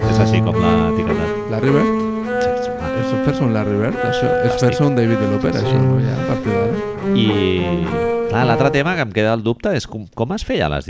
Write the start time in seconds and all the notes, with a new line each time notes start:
0.00 A2
0.53 A3
1.11 G#3
1.69 A3
2.25 B3
2.80 C4
3.93 B3
5.05 C4
5.62 C3
6.16 C4
6.45 A#3
6.72 G#3
7.00 G3
7.30 G#3
7.59 F3
7.89 A#3
8.41 D#3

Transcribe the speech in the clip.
És així com l'ha etiquetat. Sí, home. És fer-se un Larry Bird? Això, és fer-se un David de l'Opera, Sí. això, no? Ja, a partir d'ara. I, clar, l'altre tema que em queda el dubte és com, com es feia les